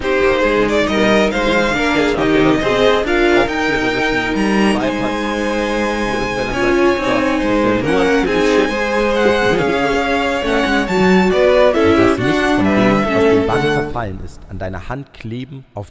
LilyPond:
<<
  \new Staff \with { instrumentName = "violin" } { \time 4/4 \tempo 4 = 138 c''4. d''8 dis''4 f''4~ | f''4 dis''2 f''4 | g''2 ais''4 gis''4~ | gis''1~ |
gis''2 fis''4 gis''4~ | gis''4 fis''4 f''2 | fis''4 a''4 d''4 e''4 | fis''4 e''2 fis''4 | }
  \new Staff \with { instrumentName = "violin" } { \time 4/4 g'4 gis'4 ais'4 c''4 | ais'8 gis'8 g'4 c''4 ais'4~ | ais'2. c''4~ | c''2. cis''4~ |
cis''4 c''4 ais'4 gis'4 | c''2 cis''2~ | cis''2 b'4 a'8 g'8 | fis'4 b'4 a'2 | }
  \new Staff \with { instrumentName = "viola" } { \time 4/4 dis'1 | d'4 dis'4 gis'4 f'4 | dis'1~ | dis'2. f'4 |
dis'2 cis'4 dis'4 | gis'1 | cis'4 fis'2 e'4 | d'2 cis'4 a4 | }
  \new Staff \with { instrumentName = "cello" } { \time 4/4 c'8 ais8 gis4 g4 gis4 | ais4 dis4 c'4 d'4 | dis'2 g4 gis4~ | gis2. cis'4 |
c'4 gis4 ais4 c'4 | gis2 cis'2 | a8 gis8 fis4 b4 cis'4 | d'4 g4 a4 d4 | }
>>